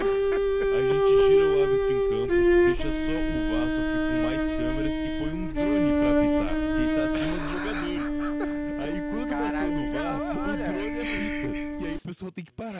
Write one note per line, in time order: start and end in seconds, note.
0.00 2.28 G4
2.28 2.74 F4
2.79 5.54 D#4
5.54 6.46 D4
6.46 7.37 D#4
7.37 11.99 D4